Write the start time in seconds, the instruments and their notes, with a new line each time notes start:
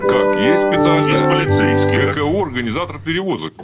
0.00 tuba G3, horn D4, saxophone B4, trumpet B4
0.38 saxophone G4
0.72 tuba D3, trumpet A4
1.06 horn C4, saxophone F#4
1.41 tuba G2, horn B3, saxophone D4, trumpet G4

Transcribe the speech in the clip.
Как? Есть специальные... Есть полицейские. ГКУ, организатор перевозок.